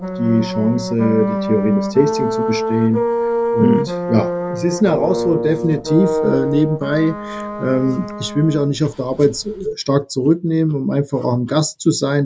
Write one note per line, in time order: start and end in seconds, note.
0.00 0.97 F#3
0.97 1.93 G3
1.93 2.90 A3
2.92 3.85 A#3
3.85 4.82 F3
4.83 5.80 A#2
5.84 6.79 D#3
6.79 8.73 G#3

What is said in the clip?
die Chance, die Theorien des Tasting zu bestehen. Und mhm. ja, es ist eine Herausforderung definitiv äh, nebenbei. Ähm, ich will mich auch nicht auf der Arbeit stark zurücknehmen, um einfach auch ein Gast zu sein.